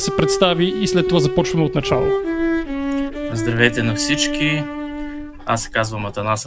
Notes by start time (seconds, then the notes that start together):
0.00 G4
0.42 F#4
1.81 G4
2.23 E4
2.66 C#4
3.13 D4
3.35 E4
3.56 D4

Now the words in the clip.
се представи и след това започваме от начало. Здравейте на всички. Аз се казвам Атанас